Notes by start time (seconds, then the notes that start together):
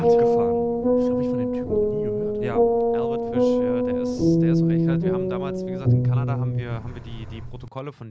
0.00 A#3
0.82 B3
1.68 G#3
2.53 A#3
3.34 B3
4.19 E3
5.01 F#3
5.84 B2